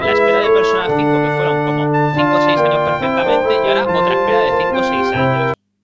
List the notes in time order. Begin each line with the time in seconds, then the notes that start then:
0.00 G#3 E4 B4 E5
0.42 A3 A4 C#5
0.81 D4 F#5
0.88 D3
1.93 A5
2.13 D4 F4 D5
2.56 A#3 G5
2.99 C4 E4 C5
3.23 A#3 D4
3.43 A3 E4
3.63 G3
3.85 F3 F4 A5
4.07 G3
4.25 A3
4.48 A#3
4.70 C4 G5
4.94 G4
5.13 C3 E4 C5
5.35 A#4